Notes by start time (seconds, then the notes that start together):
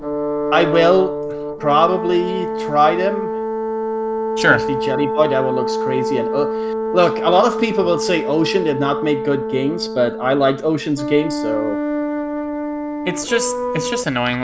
0.00 D3
1.57 A3
10.95 D4
13.26 B3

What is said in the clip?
I will probably try them. Sure. Especially Jelly Boy. That one looks crazy. And uh, look, a lot of people will say Ocean did not make good games, but I liked Ocean's games, so it's just it's just annoying.